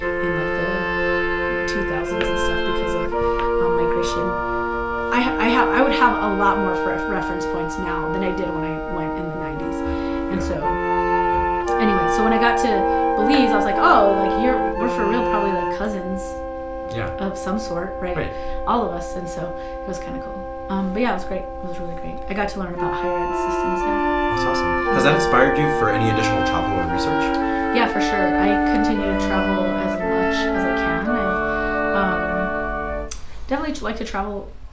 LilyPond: <<
  \new Staff \with { instrumentName = "flute" } { \time 4/4 \tempo 4 = 58 c''2. d''4~ | d''4 g''2.~ | g''2~ g''16 a''4 g''8.~ | g''2~ g''16 a''4 g''8.~ |
g''1~ | g''2 a''2 | g''2. fis''4 | e''2 d''2 | }
  \new Staff \with { instrumentName = "oboe" } { \time 4/4 a'2 c''4 ais'4~ | ais'1~ | ais'2~ ais'16 a'4 d''8.~ | d''16 c''2.~ c''8.~ |
c''1~ | c''2. d''4~ | d''4 c''4 ais'8 a'4. | b'4 a'8 g'8 fis'2 | }
  \new Staff \with { instrumentName = "clarinet" } { \time 4/4 f'1~ | f'4 dis'2.~ | dis'4~ dis'16 e'4 f'4.~ f'16~ | f'16 e'8 d'8 e'4 f'4 e'8.~ |
e'1~ | e'2 f'2~ | f'4 dis'4 e'4 d'4~ | d'4 cis'4 a2 | }
  \new Staff \with { instrumentName = "bassoon" } { \time 4/4 f2 a4 ais4 | ais,4 dis2.~ | dis16 dis'4 cis'4 f4 ais8.~ | ais4~ ais16 a4 f4 c'8.~ |
c'1~ | c'2 f'8 e'8 d'8 c'8 | ais4 c'4 cis'4 d'4 | g4 a4 d2 | }
>>